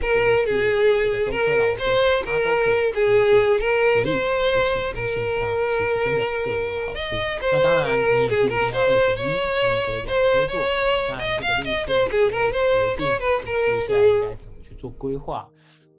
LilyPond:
\new Staff \with { instrumentName = "violin" } { \time 4/4 \tempo 4 = 134 ais'4 gis'2 ais'4 | c''4 ais'4. gis'4. | ais'4 c''2 ais'4~ | ais'2.~ ais'8 dis''8~ |
dis''8 c''4 ais'4 gis'8 ais'8 c''8~ | c''8 cis''2 c''4 cis''8~ | cis''4 dis''8 f''8 dis''8 c''8 gis'8 ais'8 | c''4 cis''8 b'8 ais'4 gis'4 | }